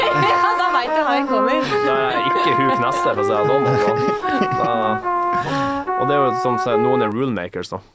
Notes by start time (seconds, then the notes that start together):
0.00 F4
0.86 D#4
1.05 C#4
1.26 C4
1.70 G#4
2.13 F4
3.16 G4
3.36 G#4
4.21 F#4
5.02 F4
5.48 C#4
5.86 F#4
6.70 G#4